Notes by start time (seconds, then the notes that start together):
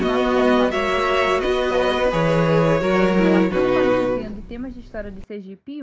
0.00 B3 F#4 D#5
0.69 A#3 F#4 C#5 E5
1.40 B3 B4 D#5
2.10 E3 G#4 C#5
2.80 F#3 F#4 A#4
3.18 E4
3.50 B2 D#4 F#4 B4